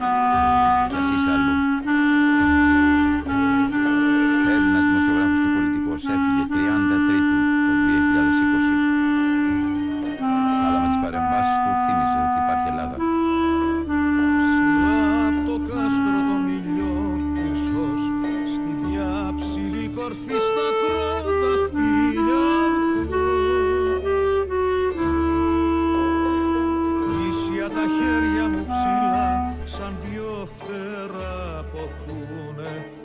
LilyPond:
\new Staff \with { instrumentName = "clarinet" } { \time 4/4 \tempo 4 = 65 b4 cis'4 d'4. cis'8 | d'2~ d'8 cis'8 d'4~ | d'2. c'4 | b2 e'4 d'4~ |
d'4 cis'4 d'2~ | d'2 a'4 g'8 d'8 | e'4 fis'4 g'8 fis'8 e'4~ | e'2 dis'4 b4 | }